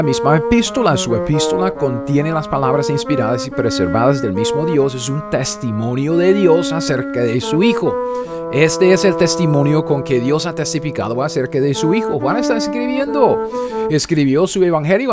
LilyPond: \new Staff \with { instrumentName = "bassoon" } { \time 4/4 \tempo 4 = 138 ais4. gis8 fis8 f8 dis4 | cis4 gis4 ais4 c'4 | cis'2 ais4 gis4~ | gis2 cis'2~ |
cis'4 a8 ais8 b4 e4~ | e1~ | e2. a4 | d'2 a4 b8 a8 | }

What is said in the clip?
misma epístola. Su epístola contiene las palabras inspiradas y preservadas del mismo Dios. Es un testimonio de Dios acerca de su Hijo. Este es el testimonio con que Dios ha testificado acerca de su Hijo. Juan está escribiendo. Escribió su Evangelio